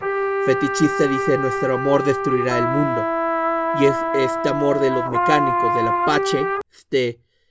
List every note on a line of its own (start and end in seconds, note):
0.01 2.49 G4
2.49 5.11 E4
5.13 6.11 F4
6.11 6.61 G4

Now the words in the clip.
fetichista dice, nuestro amor destruirá el mundo. Y es este amor de los mecánicos, del Apache, este